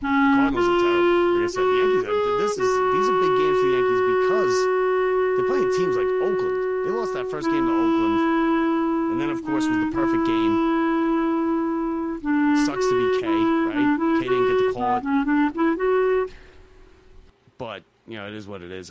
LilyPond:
\new Staff \with { instrumentName = "clarinet" } { \time 4/4 \tempo 4 = 118 cis'4 f'2 fis'4 | gis'4 fis'2.~ | fis'1~ | fis'2~ fis'8 e'4.~ |
e'2~ e'8 dis'4 e'8~ | e'1 | d'4 fis'4 e'4 d'8 e'8 | fis'4 b8 cis'8 d'8 e'8 fis'4 | }